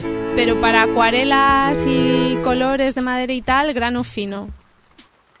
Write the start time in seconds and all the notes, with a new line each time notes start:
0.00 A2 C#4 E4 A4
1.60 E3 E4 G#4 B4